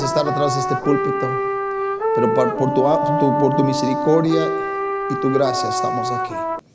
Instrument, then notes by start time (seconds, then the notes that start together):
trombone
0.00 E4
0.25 F#4
0.84 G4
1.99 A4
2.55 D4
4.29 G4
5.44 F#4
6.29 E4